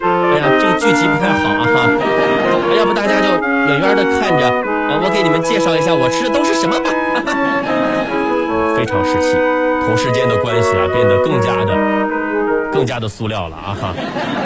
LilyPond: <<
  \new Staff \with { instrumentName = "trumpet" } { \time 4/4 \tempo 4 = 149 c''8 d''8 dis''4 f''4 g''4 | f''4 dis''4. cis''4 dis''8~ | dis''8 f''4 fis''4 dis''4 b'8~ | b'8 e''4 gis''2~ gis''8~ |
gis''8 fis''8 gis''4 a''4 gis''4~ | gis''2 fis''2~ | fis''4 dis''4 e''4 dis''4 | cis''4 dis''4 b'4 ais'4 | }
  \new Staff \with { instrumentName = "saxophone" } { \time 4/4 a'4 g'8 a'8 ais'2~ | ais'2 c''8 ais'4 gis'8~ | gis'4. fis'2 gis'8~ | gis'4. b'2~ b'8~ |
b'2 cis''4 dis''4 | gis'4 cis''4 b'2~ | b'2 cis''4 b'4 | ais'2~ ais'8 gis'4 g'8 | }
  \new Staff \with { instrumentName = "clarinet" } { \time 4/4 f'4 dis'4 d'4 dis'4~ | dis'8 d'8 g'4 f'4. dis'8~ | dis'8 cis'2 b4 dis'8~ | dis'8 e'2.~ e'8~ |
e'2. dis'4 | e'2 dis'2~ | dis'4 gis'4 fis'2~ | fis'4 dis'2. | }
  \new Staff \with { instrumentName = "bassoon" } { \time 4/4 f4 c'4 ais8 gis8 g8 gis8 | ais4 dis4. ais4 c'8~ | c'8 cis'4 ais4 b4 gis8~ | gis8 e2. e'8~ |
e'4 dis'4 cis'4 c'4 | cis'8 b8 a4 b2~ | b2 ais4 b4 | fis4 g4 gis4 dis4 | }
>>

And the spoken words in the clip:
哎呀，这个聚集不太好啊哈。要不大家就远远的看着。”啊，我给你们介绍一下我吃的都是什么吧。非常时期，同事间的关系啊变得更加的、更加的塑料了啊哈。